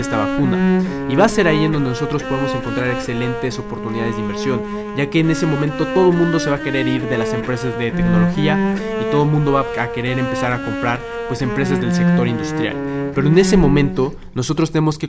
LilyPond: \new Staff \with { instrumentName = "cello" } { \time 4/4 \tempo 4 = 137 cis'4 fis4 cis4 gis4 | ais4 c'4 cis'8 c'8 ais4 | gis1 | cis'4 c'4 d'4 dis'4 |
a4 ais4 f4 g4 | a4 ais2 c'4 | cis'4 ais4 gis8 fis8 f4 | dis4 cis4 fis2 | }